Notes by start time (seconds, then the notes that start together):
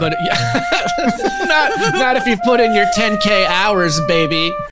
0.00 F5
1.18 G5
2.38 F5
2.94 D#5
3.50 D5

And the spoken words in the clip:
but yeah, not not if you've put in your 10k hours, baby.